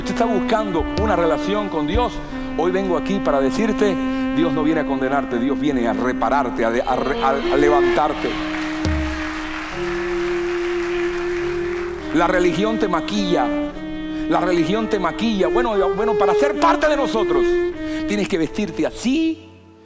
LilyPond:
\new Staff \with { instrumentName = "viola" } { \time 4/4 \tempo 4 = 105 b4 d'2. | c'1~ | c'1 | ais4 f'4 dis'2~ |
dis'4 f'2.~ | f'4 dis'2 d'4 | dis'2. f'8 g'8 | gis'4 d'8 dis'8 f'4 dis'4 | }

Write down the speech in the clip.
usted está buscando una relación con Dios, hoy vengo aquí para decirte, Dios no viene a condenarte, Dios viene a repararte, a, levantarte. La religión te maquilla, la religión te maquilla. Bueno, bueno, para ser parte de nosotros, tienes que vestirte así,